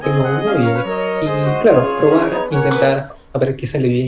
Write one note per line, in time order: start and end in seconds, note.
0.00 0.43 C4
0.00 0.64 G#4
0.00 0.61 D#5
0.00 0.21 G#5
0.22 0.43 F#5
0.43 0.84 C#4
0.43 0.86 F5
0.61 0.74 A#4
0.61 1.24 C#5
0.74 0.85 B4
0.84 1.26 F#3
0.84 1.25 A#4
0.84 1.66 D#5
1.25 1.68 G#3
1.25 1.45 G#4
1.25 1.66 C5
1.45 1.66 F#4
1.66 2.07 C#3
1.66 2.29 F4
1.66 2.49 G#4
1.66 2.49 C#5
2.07 2.28 C#4
2.30 2.51 B3
2.30 2.49 D#4
2.49 2.95 A#3
2.49 2.90 C#4
2.49 2.72 C#5
2.49 2.92 F#5
2.72 2.92 B4